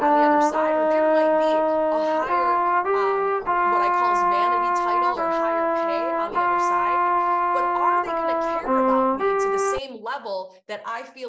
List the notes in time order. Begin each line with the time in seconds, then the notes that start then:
0.00 D4
0.53 D#4
2.27 F4
2.84 G4
3.46 F4
5.16 E4
6.34 F4
8.06 E4
8.66 C4
9.19 G4